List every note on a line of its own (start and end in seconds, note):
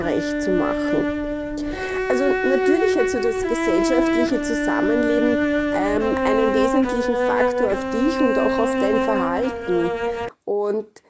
0.01 1.72 D4
1.72 3.43 F#4
3.43 4.29 E4
4.29 6.00 D4
6.00 6.84 C4
6.84 7.69 B3
7.72 9.43 C4
9.43 10.29 A#3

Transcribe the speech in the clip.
recht zu machen. Also natürlich hat so das gesellschaftliche Zusammenleben ähm, einen wesentlichen Faktor auf dich und auch auf dein Verhalten. Und